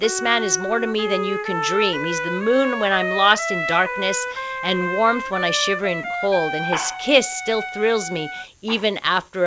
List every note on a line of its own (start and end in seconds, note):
0.02 0.97 F#4
0.97 1.44 G#4
1.44 1.92 A4
1.92 2.40 B4
2.40 2.89 C#5
2.89 3.37 D#5
3.37 3.85 E5
3.85 4.33 B4
4.35 5.31 C5
5.31 5.80 D5
5.82 6.04 E5
6.04 6.28 F5
6.31 6.76 G5
6.76 8.45 F#5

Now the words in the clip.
This man is more to me than you can dream. He's the moon when i'm lost in darkness and warmth when i shiver in cold and his kiss still thrills me even after